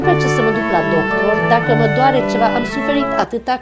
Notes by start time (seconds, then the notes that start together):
0.00 D3 F#4 A4 D5
0.52 A3 E4 C#5
0.80 G3
1.07 F#3 A3 D5
1.36 E3
1.61 D3 D4 F#5
2.15 G3 B4 E5
2.69 A3 C#4 A4
2.98 E4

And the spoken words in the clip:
place să mă duc la doctor. Dacă mă doare ceva, am suferit atâta